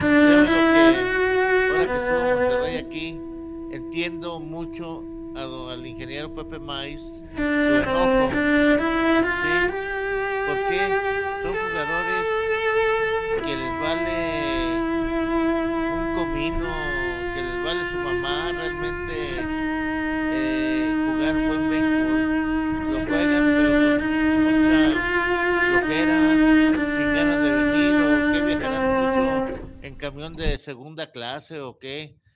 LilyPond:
\new Staff \with { instrumentName = "cello" } { \time 4/4 \tempo 4 = 65 d'8 e'8 fis'4 b4 e'4~ | e'1 | d'8 c'8 d'8 e'8 f'8 g'4.~ | g'8 a'2 e'4.~ |
e'2 f'2~ | f'4 dis'2.~ | dis'4 d'4 dis'4 f'4 | dis'4 d'2 c'4 | }